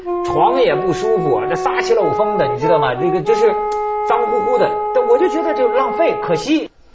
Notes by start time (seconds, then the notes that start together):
0.00 F4
0.66 F#4
1.95 G#4
2.57 A4
2.92 F#4
3.22 G#4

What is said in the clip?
床也不舒服，这撒气漏风的，你知道吗？这个就是脏乎乎的，但我就觉得就浪费，可惜。